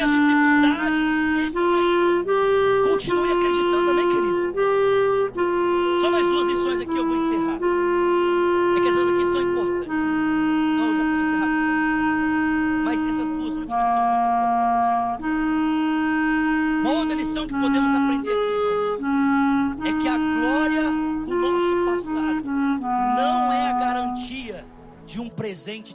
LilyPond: \new Staff \with { instrumentName = "clarinet" } { \time 4/4 \tempo 4 = 79 d'4 dis'4 f'4 g'4 | f'2 g'4 f'4~ | f'4 e'4 f'2~ | f'4 dis'2.~ |
dis'2 ais2 | dis'2. cis'4 | gis'4 cis'4 dis'2 | f'4 dis'8 cis'8 b2 | }